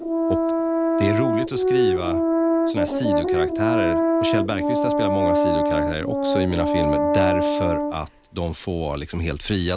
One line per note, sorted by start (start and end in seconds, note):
0.00 1.50 E4
1.50 2.00 F#4
2.02 2.75 E4
2.75 2.87 D4
2.88 3.01 C#4
3.02 3.22 D4
3.22 3.47 F#4
3.47 4.47 E4
4.49 5.99 D4
5.99 6.48 C#4
6.48 7.98 D4